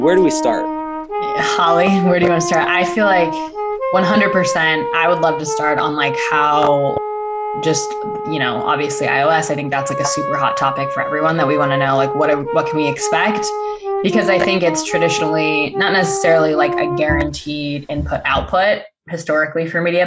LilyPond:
\new Staff \with { instrumentName = "saxophone" } { \time 4/4 \tempo 4 = 111 dis'2 gis'4 g'4 | f'4. dis'4 gis'8 c''4~ | c''8 ais'4. a'4 ais'4 | gis'1~ |
gis'2 cis''2~ | cis''4 c''4 gis'4 ais'4 | gis'4. g'8 f'4 dis'8 gis'8~ | gis'4 g'4. f'4 e'8 | }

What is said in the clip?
Where do we start? Holly where do you want to start? I feel like 100% i would love to start on like how just you know obviously ios i think that's like a super hot topic for everyone that we want to know like what what can we expect? Because i think it's traditionally not necessarily like a guaranteed input output historically for media